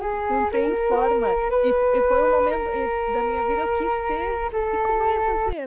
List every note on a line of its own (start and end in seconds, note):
0.00 0.50 G#4
0.51 1.50 A#4
1.50 2.50 B4
2.50 4.50 A#4
4.52 5.52 A4